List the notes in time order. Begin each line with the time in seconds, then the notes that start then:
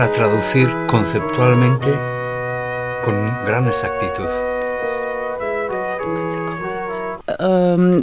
0.00 G#3 D#4 G#4 B4
0.32 F#3
0.57 E3 E4
1.18 D#3 A#4 C#5
1.49 C#3
1.80 B2 F#4 B4 D#5
3.01 B3
3.60 A#3 C#5
4.21 B3 B4 D#5
4.79 A#3
5.39 G#3 E4 E5
5.68 F#3 F#4 D#5
5.97 E3 G#4 C#5
6.58 F#3 F#4 A#4
6.88 E4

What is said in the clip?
a traducir conceptualmente con gran exactitud. Um,